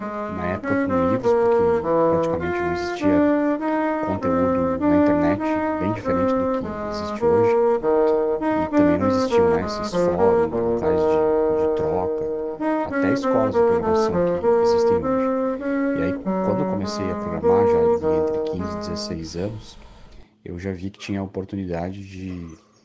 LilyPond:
\new Staff \with { instrumentName = "bassoon" } { \time 4/4 \tempo 4 = 100 gis4 cis'8 c'8 ais4 e4 | f'4 d'4 dis'4 c'4 | d'4 dis'4 c'4 gis4 | ais4 dis4 dis'8 d'8 c'8 ais8 |
gis8 f8 ais8 ais,8 dis2~ | dis4 dis'8 cis'8 c'8 ais8 a8 f8 | ais4 c'4 cis'4 fis4 | gis4 ais4 dis4 gis4 | }